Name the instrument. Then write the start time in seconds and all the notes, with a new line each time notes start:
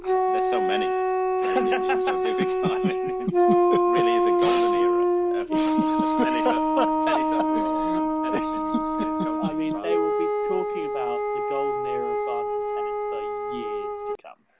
saxophone
0.00 F#4
3.27 F4
5.44 D#4
9.81 G#4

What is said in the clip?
there's so many. It- It's so difficult. I mean, it's, it really is a golden era of, of tennis, of tennis overall and tennis in tennis coaching. I mean, they will be talking about the golden era of Barnsley tennis for years to come.